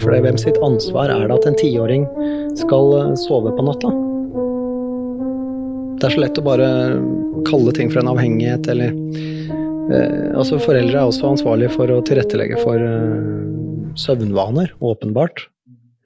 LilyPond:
\new Staff \with { instrumentName = "tuba" } { \time 4/4 \tempo 4 = 139 a,4 a4 fis8 g8 a4 | cis'4 d'4 e'4 f'4 | b4 c'4 b2 | c'2 d'4 dis'4~ |
dis'4 dis2.~ | dis2 dis'4 d'4 | c'8 ais8 c'4 d'4 dis'4 | gis4 ais4 dis2 | }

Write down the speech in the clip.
For hvem sitt ansvar er det at en tiåring skal sove på natta? Det er så lett å bare kalle ting for en avhengighet, eller eh, Altså, foreldre er også ansvarlige for å tilrettelegge for søvnvaner, åpenbart.